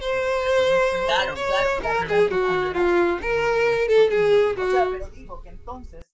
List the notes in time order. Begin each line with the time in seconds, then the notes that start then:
0.00 C5
1.35 C#5
1.83 A#4
2.08 G#4
2.30 F#4
2.74 F4
3.21 A#4
3.88 A4
4.10 G#4
4.56 F#4